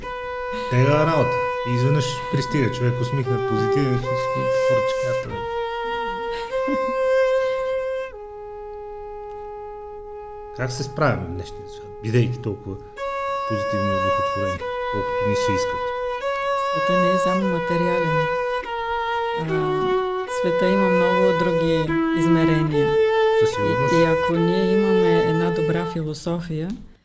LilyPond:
\new Staff \with { instrumentName = "violin" } { \time 4/4 \tempo 4 = 74 b'1 | g'4 c''4. ais'4. | c''2 gis'2~ | gis'1 |
cis''2 b'2 | cis''4. b'4. ais'4 | fis'4 b'2 e'4 | a'4 b'4 a'2 | }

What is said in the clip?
Тега работа. И изведнъж пристига човек усмихнат позитивен и си хората ще кажат, бе. Как се справяме в днешния свят, бидейки толкова позитивни и удохотворени, колкото ни се иска да сме? Света не е само материален. А, света има много други измерения. Със сигурност. И, и ако ние имаме една добра философия,